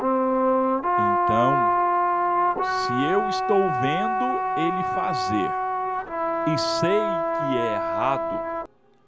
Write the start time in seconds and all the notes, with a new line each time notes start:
0.00 C4
0.82 F4
2.58 F#4
6.06 E4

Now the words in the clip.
Então, se eu estou vendo ele fazer e sei que é errado,